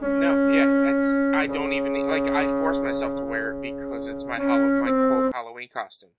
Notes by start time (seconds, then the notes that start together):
0.00 C#4
1.47 C#3
4.36 C#4
4.84 C4